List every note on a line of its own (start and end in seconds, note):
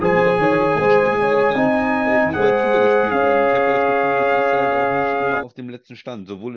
0.00 0.38 F3
0.00 1.55 G#4
0.00 0.39 C5
0.00 2.33 G#5
0.38 0.77 D#3
0.38 0.78 C#5
0.77 1.54 G#3
0.77 1.18 C5
1.19 1.55 C#5
1.54 2.32 C4
1.54 2.33 D#4
1.54 2.32 D#5
2.33 3.10 G#3
2.33 5.43 G#4
2.33 3.12 C5
2.33 3.10 F#5
3.10 5.43 C#4
3.10 5.43 C#5
3.10 5.43 F5